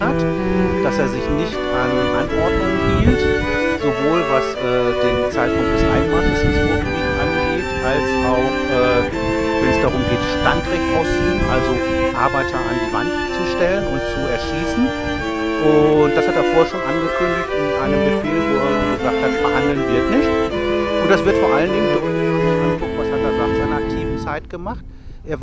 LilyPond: <<
  \new Staff \with { instrumentName = "violin" } { \time 4/4 \tempo 4 = 79 b'2 d''4 e''4 | fis''4 e''4 d''4 e''4 | fis''4 g''4 a''4 g''4 | a''4 g''2. |
a''2 g''2~ | g''4 f''4 e''4 d''4 | e''4 f''4 e''4 d''4 | c''8 d''8 b'4 a'2 | }
  \new Staff \with { instrumentName = "violin" } { \time 4/4 g'2 fis'4 e'4 | a'8 b'8 cis''4 b'4 a'4~ | a'4 g'2. | c''4 d''4 c''2~ |
c''4 d''2. | cis''4 a'8 b'8 c''4 b'8 a'8 | b'4 a'4 g'8 a'8 b'4 | a'8 b'8 gis'4 e'2 | }
  \new Staff \with { instrumentName = "viola" } { \time 4/4 e'2 d'4 a'8 g'8 | fis'8 gis'16 e16 a'8 g'8 fis'4 e'4 | d'2 c'4 d'4 | e'4 d'4 e'8 f'8 g'8 e'8 |
f'2. e'8 d'8 | e'4 f'4 g'2 | e'8 d'8 c'8 d'8 e'4 f'8 e'8~ | e'8 f'8 e'8 d'8 c'2 | }
  \new Staff \with { instrumentName = "cello" } { \time 4/4 e8 fis8 g8 a8 b4 cis'4 | d'4 a4 b4 cis'4 | d'4 b4 c'4. b8 | a4 b4 c'8 d'8 e'8 c'8 |
f'8 e'8 d'8 c'8 ais2 | a4 d'4 e'8 f'8 g'8 g8 | gis4 a8 b8 c'4 gis4 | a8 d8 e4 a,2 | }
>>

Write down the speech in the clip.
hat, dass er sich nicht an Anordnungen hielt, sowohl was äh, den Zeitpunkt des Einmarsches ins Ruhrgebiet angeht, als auch äh, wenn es darum geht, Standrecht auszuüben, also Arbeiter an die Wand zu stellen und zu erschießen. Und das hat er vorher schon angekündigt in einem Befehl, wo er gesagt hat, verhandeln wird nicht. Und das wird vor allen Dingen deutlich, wenn man sich anguckt, was hat er nach seiner aktiven Zeit gemacht. Er